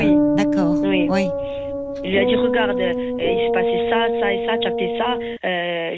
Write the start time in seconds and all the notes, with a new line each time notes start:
0.00 D4
1.05 C#4
2.15 B3
3.24 A#3